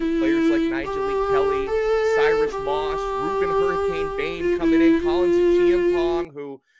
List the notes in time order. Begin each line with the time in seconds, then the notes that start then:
0.00 E4
0.84 G4
1.67 A4
2.51 G4
4.39 F4
4.60 E4
5.01 F4